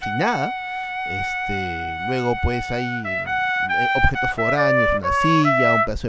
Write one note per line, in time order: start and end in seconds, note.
0.01 3.04 F#5
3.04 3.25 E5
3.25 3.68 F#5
3.68 4.12 G5
4.14 4.36 F#5
4.37 4.57 E5
4.57 5.00 D5
5.02 5.43 C#5
5.43 5.87 E5